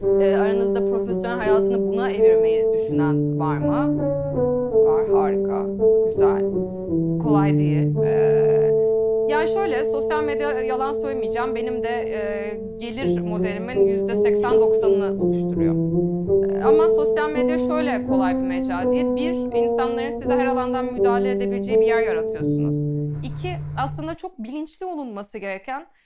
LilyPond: \new Staff \with { instrumentName = "tuba" } { \time 4/4 \tempo 4 = 83 g4. fis8 g4 a4 | d4 d'8 cis'8 b8 a8 g4 | a8 g8 fis8 e8 d4 a4~ | a1~ |
a2 f8 fis8 g8 gis8 | a8 g8 f8 e8 f8 g8 a4 | b4 c'4 b4 ais4 | b4 g4 a4 d4 | }